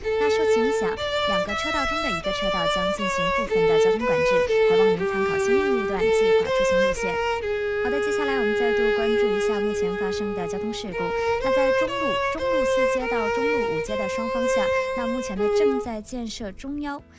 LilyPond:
\new Staff \with { instrumentName = "violin" } { \time 4/4 \tempo 4 = 121 a'2 d''4 e''4~ | e''8 d''4. cis''4 a'4 | b'4 a'4 g'2 | a'4 c''4 ais'4 gis'4~ |
gis'1~ | gis'2 ais'4 c''4 | cis''4 c''4~ c''16 ais'4.~ ais'16 | c''2. gis'4 | }